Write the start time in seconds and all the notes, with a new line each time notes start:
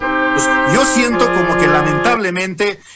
0.00 C4 D#4 G4 C5
1.09 F3 F4 G#4 D5